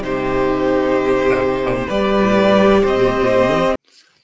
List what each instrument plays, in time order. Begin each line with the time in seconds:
0.00 cello C3, viola D#4, violin G4 C5
1.87 cello G3, viola G4, violin B4 D5
2.81 cello C4, violin C5 D#5